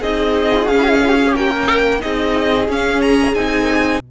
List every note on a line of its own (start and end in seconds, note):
0.00 0.67 C4
0.00 0.68 D#4
0.00 1.33 G#4
0.00 0.67 D#5
0.67 1.34 C#4
0.67 2.00 C#4
0.67 1.34 F5
1.33 2.03 A#3
1.33 2.00 A#4
1.33 2.01 G5
2.00 2.68 C4
2.00 2.66 D#4
2.00 4.00 G#4
2.00 2.68 D#5
2.68 3.34 C#4
2.68 3.35 C#4
2.68 3.01 F5
3.01 3.34 A#5
3.34 4.00 C4
3.34 4.00 D#4
3.34 4.00 G#5